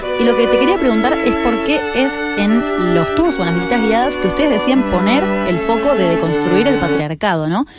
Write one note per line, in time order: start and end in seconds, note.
0.00 0.76 B3
0.00 0.75 F#4
0.00 0.76 B4
0.00 0.74 D5
0.74 1.71 C#4
0.74 1.70 E4
0.74 2.47 A4
0.74 1.69 E5
1.70 3.23 D4
1.70 3.24 D4
1.70 2.46 F#5
2.47 3.25 G4
2.47 3.23 E5
3.23 3.99 A#3
3.23 3.99 C#4
3.23 4.77 F#4
3.23 3.99 F#5
3.99 4.73 B3
3.99 5.50 D4
3.99 4.74 D5
4.73 5.49 G3
4.73 5.51 B4
4.73 6.26 E5
5.50 6.25 A3
5.50 6.25 C#4
5.50 7.01 A4
6.25 7.01 D3
6.25 6.63 D4
6.25 7.01 F#5
6.66 7.01 C#4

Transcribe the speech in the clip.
Y lo que te quería preguntar es por qué es en los tours o en las visitas guiadas que ustedes decían poner el foco de deconstruir el patriarcado, ¿no?